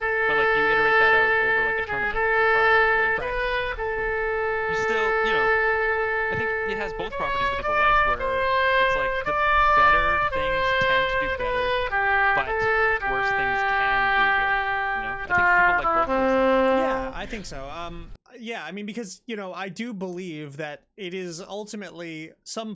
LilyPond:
\new Staff \with { instrumentName = "oboe" } { \time 4/4 \tempo 4 = 112 a'2.~ a'8 gis'8 | a'2 b'4 a'4~ | a'1~ | a'4~ a'16 cis''4 d''4 c''8.~ |
c''4~ c''16 d''2 c''8.~ | c''4~ c''16 b'4 g'4 a'8.~ | a'16 g'2.~ g'8.~ | g'8 f'4 e'8 c'2 | }